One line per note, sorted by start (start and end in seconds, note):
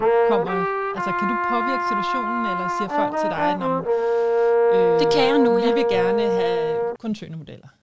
0.00 0.46 A#3
0.47 0.95 G4
0.96 2.88 F4
2.88 3.12 D4
3.12 3.36 D#4
3.36 3.59 D4
3.59 3.83 C4
3.83 6.95 A#3